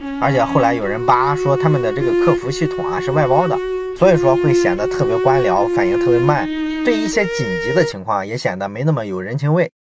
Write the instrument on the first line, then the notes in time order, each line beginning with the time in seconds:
viola
0.00 C#4
0.83 F#4
1.99 F4
2.38 F#4
4.00 F4
4.77 F#4
5.57 F4
6.35 D#4
7.13 A#4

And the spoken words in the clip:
而且后来有人扒说他们的这个客服系统啊是外包的，所以说会显得特别官僚，反应特别慢，对一些紧急的情况也显得没那么有人情味。